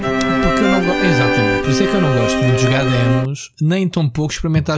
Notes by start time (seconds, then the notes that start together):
0.00 C3 C4 G4 E5
0.42 C4
0.62 F5
0.81 B3 D4 G5
1.62 C4 D#5
2.45 C3
2.84 C4